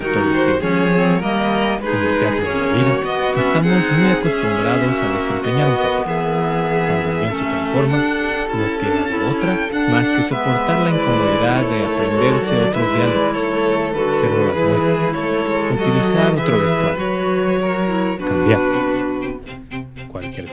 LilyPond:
<<
  \new Staff \with { instrumentName = "violin" } { \time 4/4 \tempo 4 = 99 ais'8 c''8 cis''4 dis''4 b'4 | cis''4 dis''8 e''8 fis''4 e''4~ | e''4 dis''4 e''2~ | e''4 fis''4 a''4. g''8 |
fis''4 e''4 d''4 cis''4~ | cis''8 d''8 e''8 d''8 cis''4 b'4~ | b'4 cis''4 dis''4 e''4 | cis''2 b'2 | }
  \new Staff \with { instrumentName = "violin" } { \time 4/4 fis'4 gis'4 ais'4 gis'4~ | gis'8 fis'4. gis'2 | fis'2 gis'2 | a'1~ |
a'4 b'2 a'4~ | a'4 b'4 a'2 | gis'4 a'2 b'4~ | b'4 ais'4 fis'2 | }
  \new Staff \with { instrumentName = "clarinet" } { \time 4/4 dis'4 cis'8 c'8 ais4 dis'4 | cis'4 b8 cis'8 dis'4 cis'4~ | cis'4 b2. | cis'4 d'4 e'8 d'8 e'4 |
d'4 b4 e'2 | fis'4 e'2 fis'4 | e'2 fis'4 gis'4 | fis'4. e'8 d'2 | }
  \new Staff \with { instrumentName = "cello" } { \time 4/4 dis4 f4 g4 gis4 | ais4 b4 c'4 cis'4 | ais4 b4 e2 | a4 d'4 cis'2 |
d'4 gis2 a4 | gis8 fis8 gis4 a4 d4 | e4 a8 gis8 fis4 e4 | fis2 b,2 | }
>>